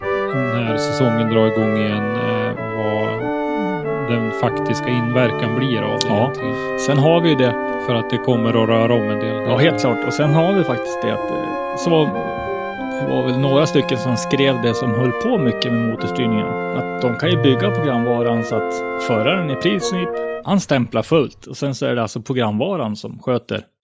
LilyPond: <<
  \new Staff \with { instrumentName = "trumpet" } { \time 4/4 \tempo 4 = 94 d''8 e''8 fis''4 e''4 d''4 | e''4 fis''4 e''4 d''4~ | d''2 dis''4 d''4~ | d''4 dis''2 f''4 |
g''4 gis''2 g''4~ | g''8 gis''2~ gis''8 d''4 | dis''4 f''2 d''4~ | d''8 dis''8 f''4. dis''8 cis''8 dis''8 | }
  \new Staff \with { instrumentName = "horn" } { \time 4/4 b'8 cis''8 d''4 cis''4 b'4 | a'2~ a'8 g'4 e'8 | fis'4 g'2.~ | g'2 c''4. ais'8 |
cis''8 c''4. cis''2 | c''2. ais'4~ | ais'4 a'2 f'4~ | f'1 | }
  \new Staff \with { instrumentName = "trombone" } { \time 4/4 g'4 a'4. g'8 fis'4 | e'4 d'4 cis'4 d'4 | a4 d'4 c'4 d'4~ | d'4 c'4 gis'2 |
g'4 f'2. | e'4 f'2. | g'4 c'2 ais4~ | ais4 c'2 ais4 | }
  \new Staff \with { instrumentName = "tuba" } { \time 4/4 g4 d4 a4 b4 | cis'4 d'4 a4 d4~ | d4 b4 c'2 | b4 c'2 d'4 |
e'4 f'8 dis'8 cis'8 c'8 ais8 g8 | c'4 f2 ais4 | g4 f2 ais,4 | ais4 a2 ais4 | }
>>